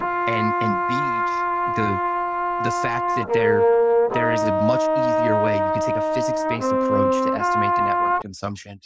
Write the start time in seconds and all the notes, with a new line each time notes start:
0.00 F4
3.28 A#3
4.13 D#4
6.59 C4
7.39 F4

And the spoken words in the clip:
and and b the the fact that there there is a much easier way. You can take a physics based approach to estimate the network consumption.